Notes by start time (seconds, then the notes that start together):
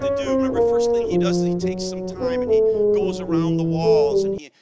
0.00 C#4
0.26 C4
0.54 A#3
1.10 F3
1.60 F#3
2.20 B3
2.47 A3
2.73 G#3
3.00 F#3
3.28 E3
3.82 A3
4.10 G3